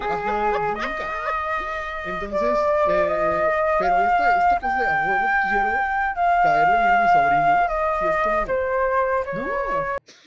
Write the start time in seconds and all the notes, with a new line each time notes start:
0.00 G#4
0.74 D#5
2.31 D5
3.07 D#5
3.82 F5
4.61 G5
6.15 F5
7.67 D#5
8.47 C5
9.25 C#5